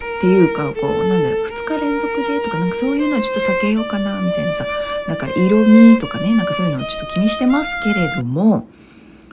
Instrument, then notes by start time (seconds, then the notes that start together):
violin
0.00 A#4
0.75 A4
1.49 A#4
2.98 C5
3.76 D5
5.25 C5
6.01 D5
6.79 D#5
7.49 F5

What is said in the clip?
っていうかこうなんだろう2日連続でとかなんかそういうのはちょっと避けようかなみたいなさ なんか色味とかねなんかそういうのをちょっと気にしてますけれども、